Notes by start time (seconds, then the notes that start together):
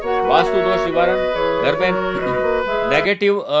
0.00 A#3 F#4 C#5 F#5
0.23 B4
0.44 C#5 E5
0.90 B3 B4 D#5
1.32 E3 G#4 C#5
1.77 F#3 F#4 A#4
2.19 B3 B4 D#5
2.41 A#3
2.66 G#3 G#4 E5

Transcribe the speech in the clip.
वास्तु दोष निवारण घर में नेगेटिव